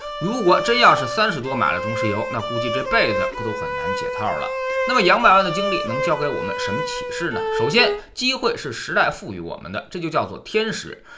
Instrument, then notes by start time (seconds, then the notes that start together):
violin
0.00 D5
1.44 C5
2.39 D5
2.85 C5
3.33 B4
4.25 C5
5.20 D5
5.87 C5
6.10 B4
7.31 A4
7.76 G#4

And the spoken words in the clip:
如果真要是三十多买了中石油，那估计这辈子都很难解套了。那么杨百万的经历能教给我们什么启示呢？首先，机会是时代赋予我们的，这就叫做天时。